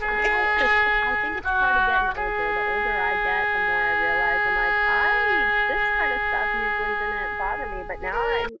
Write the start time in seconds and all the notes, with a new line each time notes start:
0.00 G#4
1.44 F#4
2.15 G#4
8.12 A#4